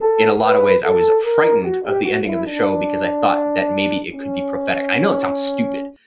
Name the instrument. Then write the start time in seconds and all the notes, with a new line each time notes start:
horn
0.01 A4
0.44 B4
0.82 A4
1.24 A#4
1.63 F#4
1.85 G4
2.04 F#4
2.27 E4
2.46 D4
4.11 C#4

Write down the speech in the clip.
in a lot of ways, I was frightened of the ending of the show because I thought that maybe it could be prophetic. I know it sounds stupid